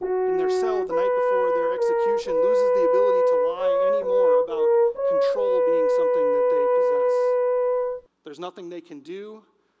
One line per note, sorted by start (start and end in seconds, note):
0.01 0.89 F#4
0.89 1.77 B4
1.77 2.22 A#4
2.26 3.57 B4
3.57 4.02 C#5
4.02 4.47 B4
4.49 4.93 A#4
4.95 5.34 C#5
5.34 8.03 B4